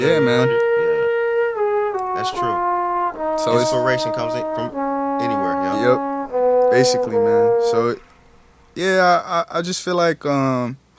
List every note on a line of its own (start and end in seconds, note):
0.00 1.55 A#4
1.55 1.93 G#4
1.93 2.33 F#4
2.35 3.14 F4
3.14 4.71 D#4
4.71 6.28 C#4
6.28 7.07 B3
7.08 7.87 A#3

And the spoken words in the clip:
Yeah, man. Yeah, that's true. so Inspiration comes in from anywhere. Yep. Yep. Basically, man. So, it- yeah, I, I just feel like um